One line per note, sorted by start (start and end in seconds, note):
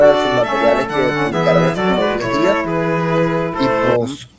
0.00 0.43 D4
0.00 0.43 F#4
0.00 1.32 A4
0.00 0.43 D5
0.43 0.89 A3
0.43 0.87 C#4
0.43 0.87 E5
0.89 1.32 D3
0.89 1.12 D4
0.89 1.31 F#5
1.12 1.31 C#4
1.31 1.76 E3
1.31 1.75 B3
1.31 1.76 G#4
1.31 1.74 E5
1.74 1.96 F#3
1.74 2.18 F#4
1.74 1.98 A4
1.74 2.18 D5
1.96 2.18 G#3
1.96 2.19 B4
2.18 2.64 A3
2.18 3.94 E4
2.18 2.41 C#5
2.18 2.66 C#5
2.42 2.64 A4
2.64 3.52 E3
2.64 3.53 G#4
2.64 3.54 B4
3.53 3.96 A3
3.53 3.96 A4
3.53 3.96 C5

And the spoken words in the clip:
de sus materiales que publicaron hace como 10 días y pues,